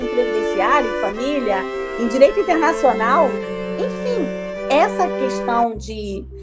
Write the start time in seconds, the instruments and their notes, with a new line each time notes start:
0.00 cello D4, viola F4, violin A4 D5
0.57 violin B4
1.13 cello C4, viola G4, violin C5 E5
1.71 cello A#3
2.29 cello A3, viola A4
2.85 cello G3
3.41 cello F#3, violin D5
4.54 cello G3, viola G4, violin B4